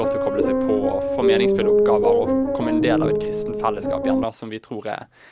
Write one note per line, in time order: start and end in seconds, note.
0.01 0.42 C#4
0.42 0.81 C4
0.81 1.20 C#4
1.20 1.60 G3
1.61 2.01 G#3
2.02 2.22 A#3
2.25 2.44 C4
2.44 2.61 C#4
2.61 2.81 D#4
2.81 3.01 D#3
3.03 3.83 G#3
3.83 4.02 C#4
4.02 4.22 C4